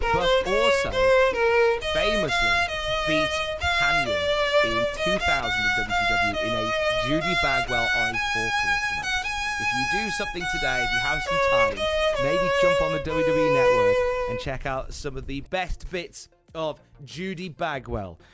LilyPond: \new Staff \with { instrumentName = "violin" } { \time 4/4 \tempo 4 = 133 ais'8 c''8 cis''4 c''4 ais'4 | dis''4 f''4 dis''2 | f''4 d''2 dis''8 f''8 | fis''4 f''4 dis''2 |
f''4 fis''4 gis''2 | fis''8 gis''2~ gis''8 fis''4~ | fis''4 cis''4 dis''4 cis''4~ | cis''4 b'2. | }